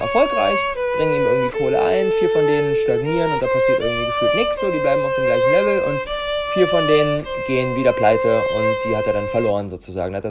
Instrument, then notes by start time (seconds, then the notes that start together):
violin
0.00 C#5
0.75 B4
1.53 A4
3.04 A#4
3.42 C5
3.80 D5
4.56 C5
6.06 D5
7.24 C5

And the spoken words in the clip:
erfolgreich, bringen ihm irgendwie Kohle ein, vier von denen stagnieren und da passiert irgendwie gefühlt nichts, so, die bleiben auf dem gleichen Level und Vier von denen gehen wieder pleite und die hat er dann verloren sozusagen, hat er